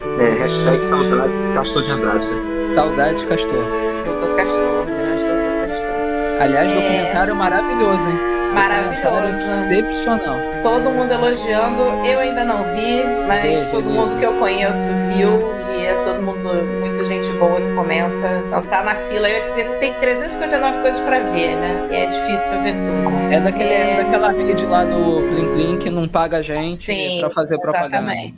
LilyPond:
<<
  \new Staff \with { instrumentName = "flute" } { \time 4/4 \tempo 4 = 74 d''2 cis''4 b'4 | cis''4 d''4 e''4 f''4~ | f''4 a''4 gis''8 g''4.~ | g''2 gis''4 f''4~ |
f''4 fis''2 dis''4 | cis''2. dis''4~ | dis''4 fis''2 f''4 | dis''8 f''16 fis''16 f''4 dis''4 cis''4 | }
  \new Staff \with { instrumentName = "viola" } { \time 4/4 a'2. b'4 | a'4 gis'4 a'2~ | a'4 d''2 ais'4~ | ais'2 c''4 gis'4~ |
gis'4 fis'4 ais'4 b'4 | ais'2. b'4~ | b'4 gis'2. | ais'4 gis'8 fis'4 f'4. | }
  \new Staff \with { instrumentName = "viola" } { \time 4/4 fis'2 e'2~ | e'4 d'4 e'4 d'4~ | d'4 f'2 dis'4~ | dis'2. cis'4~ |
cis'2 fis'2~ | fis'1~ | fis'4 dis'2 cis'4~ | cis'2 c'4 gis4 | }
  \new Staff \with { instrumentName = "cello" } { \time 4/4 d8 e8 fis8 g8 a4 gis4 | a4 b4 cis'4 d'4~ | d'2 ais4 dis'4~ | dis'4 dis4 gis4 cis'4~ |
cis'4 ais4 fis4 b4 | fis2. b4~ | b4 c'2 cis'4 | fis4 gis4 gis,4 cis4 | }
>>